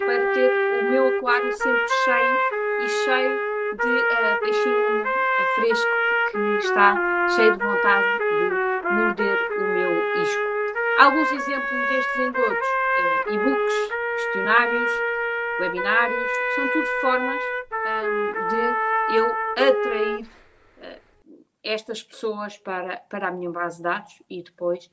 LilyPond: \new Staff \with { instrumentName = "trumpet" } { \time 4/4 \tempo 4 = 95 g'2 gis'8 ais'8 c''4 | gis'2 ais'4 gis'4 | c''4 ais'4 gis'8 fis'8 f'4 | ais'4 gis'8 fis'8 f'8 ais'8 gis'4~ |
gis'4 ais'8 c''8 cis''4. c''16 ais'16 | c''4 gis'4 ais'2~ | ais'4 b'2. | a'8 gis'8 a'2 gis'4 | }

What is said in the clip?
para ter o meu aquário sempre cheio e cheio de uh, peixinho ah, fresco que está cheio de vontade de morder o meu isco. Alguns exemplos destes engodos: uh, e-books, questionários, webinários, são tudo formas um, de eu atrair estas pessoas para, para a minha base de dados e depois